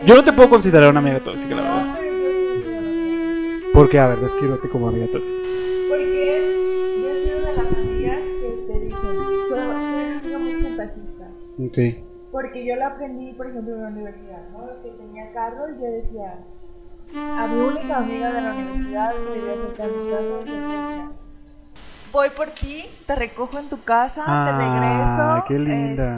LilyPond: \new Staff \with { instrumentName = "viola" } { \time 4/4 \tempo 4 = 91 cis'4 b4 cis'4 fis'4 | e'4. fis'8 g'4 fis'4~ | fis'1~ | fis'4. g'4 d'4 e'8~ |
e'8 f'2.~ f'8~ | f'1~ | f'2 d'4 c'4~ | c'4 ais4 a4 d'4 | }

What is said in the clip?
Yo no te puedo considerar una amiga tóxica, la No, verdad. pero yo sí he sido una amiga muy tóxica. Porque, a ver, descríbete como amiga tóxica. Porque yo he sido de las amigas que te dicen, "So- soy una amiga muy chantajista. Ok. Porque yo lo aprendí, por ejemplo, en la universidad, ¿no? Que tenía carro y yo decía, a mi única amiga de la universidad que vivía cerca de mi casa, yo le decía, voy por ti, te recojo en tu casa, Ah, te regreso, qué linda.